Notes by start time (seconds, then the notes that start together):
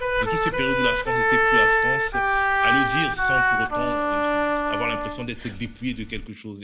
0.00 B4
0.25 A4
0.52 B4
1.05 A4
2.12 G4
3.16 F#4
3.69 D4